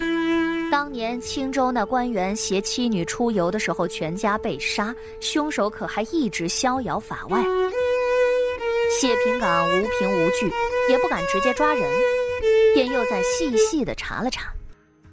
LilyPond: \new Staff \with { instrumentName = "violin" } { \time 4/4 \tempo 4 = 140 e'2 a'2~ | a'1~ | a'1~ | a'1~ |
a'4 fis'4 b'2 | ais'4 b'4 cis''4 b'4~ | b'8 ais'8 b'4 cis''4 b'4~ | b'4 a'4 b'4. a'8 | }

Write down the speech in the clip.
当年青州那官员携妻女出游的时候，全家被杀，凶手可还一直逍遥法外。谢平岗无凭无据，也不敢直接抓人，便又再细细的查了查。